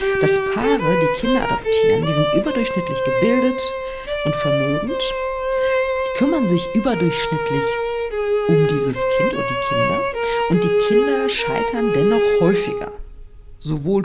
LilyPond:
\new Staff \with { instrumentName = "violin" } { \time 4/4 \tempo 4 = 148 g'4. a'8 b'4 c''8 ais'8 | a'4 d''4 c''2~ | c''2 d''2 | c''1~ |
c''4 ais'2. | gis'2 c''4 cis''4~ | cis''4 ais'4 gis'2 | ais'4 gis'2. | }